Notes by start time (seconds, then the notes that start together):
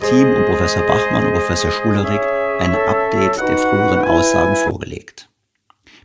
0.00 G#3 G#4 C5 D#5
2.02 C#4 C#5 E5
2.71 A4
3.36 D#4 F#4 B4 F#5
4.02 E4 G#5